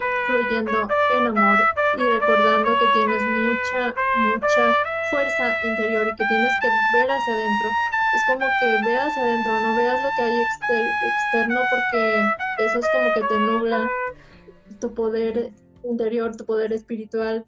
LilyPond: \new Staff \with { instrumentName = "trumpet" } { \time 4/4 \tempo 4 = 136 b'4. cis''8 d''4 e''4 | d''8 cis''8 d''4 cis''4 b'4~ | b'4 c''4 d''4 e''4~ | e''2 g''4 a''4 |
ais''2 a''4 g''4 | a''1 | gis''2 fis''4 e''4 | fis''8 e''8 dis''4 cis''4 b'4 | }